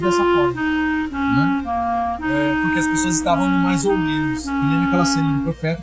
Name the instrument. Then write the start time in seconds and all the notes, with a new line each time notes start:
clarinet
0.01 F4
0.53 D#4
1.10 C#4
1.64 A#3
2.18 D#4
3.28 C#4
3.85 D#4
4.43 C#4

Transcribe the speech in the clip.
dessa forma. Né? É, porque as pessoas estavam no mais ou menos. E nem naquela cena do profeta